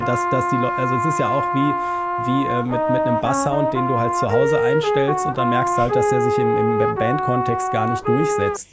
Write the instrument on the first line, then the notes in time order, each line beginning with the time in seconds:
trombone
0.00 F4
2.70 D#4
3.23 C#4
3.50 D#4
3.75 F4
4.29 A#4
4.82 G#4
5.07 F#4
5.36 F4
5.88 G#4
6.95 F#4
8.05 G#4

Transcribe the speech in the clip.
dass, dass die, also es ist ja auch wie, wie äh, mit, mit einem Basssound, den du halt zu Hause einstellst und dann merkst du halt, dass der sich im, im Bandkontext gar nicht durchsetzt.